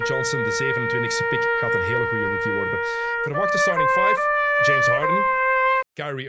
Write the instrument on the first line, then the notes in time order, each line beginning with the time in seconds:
trumpet
0.00 A#4
3.33 D5
3.76 C5
4.17 D5
5.02 C5